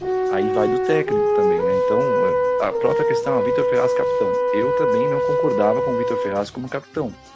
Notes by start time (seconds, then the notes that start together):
0.00 F#4
1.06 G#4
1.58 B4
2.71 A#4
3.23 B4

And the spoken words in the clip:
aí vai do técnico também, né? Então, a própria questão, o Vitor Ferraz capitão. Eu também não concordava com o Vitor Ferraz como capitão.